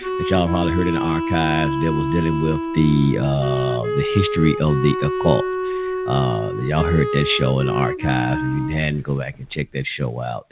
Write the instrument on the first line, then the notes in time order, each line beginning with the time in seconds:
clarinet
0.00 F#4
0.43 E4
3.38 F#4
3.80 G#4
4.63 F#4
6.74 G#4
7.55 F#4
7.96 D#4